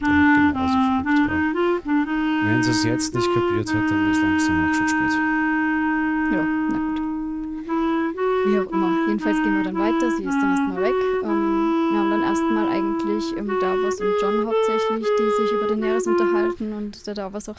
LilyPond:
\new Staff \with { instrumentName = "clarinet" } { \time 4/4 \tempo 4 = 116 d'4 c'4 d'8 dis'8 f'8 d'8 | dis'2 f'4 dis'4~ | dis'1~ | dis'2~ dis'8. e'4 fis'16~ |
fis'8. e'4 dis'4 e'4 cis'16~ | cis'8. fis'4 e'2~ e'16~ | e'2 fis'4 gis'4 | a'4 gis'4. fis'8 f'4 | }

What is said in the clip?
der halt genauso verrückt war. Wenn sie es jetzt nicht kapiert hat, dann wird es langsam auch schon spät. Ja, na gut. Wie auch immer. Jedenfalls gehen wir dann weiter. Sie ist dann erstmal weg. Ähm, wir haben dann erstmal eigentlich ähm, Davos und John hauptsächlich, die sich über Daenerys unterhalten und der Davos auch